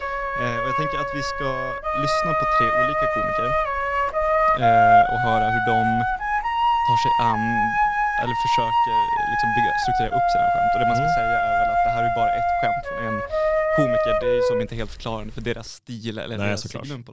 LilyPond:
\new Staff \with { instrumentName = "flute" } { \time 4/4 \tempo 4 = 131 cis''1 | dis''1 | cis''4 dis''4 f''4 fis''4~ | fis''4. gis''8 ais''2 |
gis''2 ais''2 | gis''4. fis''8 f''2~ | f''1 | cis''4 dis''2 b'4 | }